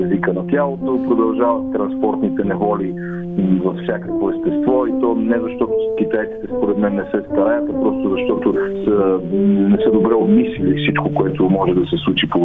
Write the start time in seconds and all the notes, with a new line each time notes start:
0.00 F3
0.80 C4
2.43 F3
4.08 E4
4.47 D4
4.87 C4
5.27 B3
5.66 A3
6.49 B3
6.87 C#4
7.29 D4
7.71 C4
8.13 B3
8.52 G3
8.95 F#3
9.30 G3
9.75 A3
10.57 D3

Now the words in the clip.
езика на тялото. Продължават транспортните неволи във всякакво естество и то не защото китайците според мен не се стараят, а просто защото са, не са добре обмислили всичко, което може да се случи по